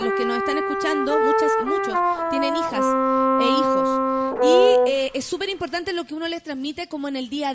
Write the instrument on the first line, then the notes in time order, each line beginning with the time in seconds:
trombone
0.00 G4
1.09 A4
1.65 G4
1.92 F4
2.17 E4
2.72 C4
4.37 B3